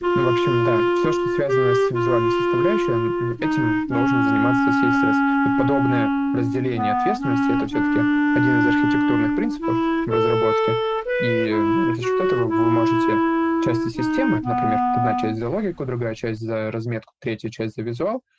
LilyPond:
\new Staff \with { instrumentName = "clarinet" } { \time 4/4 \tempo 4 = 125 f'2. g'4 | f'2. dis'4 | cis'1~ | cis'2 b4 cis'4 |
d'1 | e'4 a'2 b'4 | e'4 fis'4 e'2~ | e'4 dis'4 b2 | }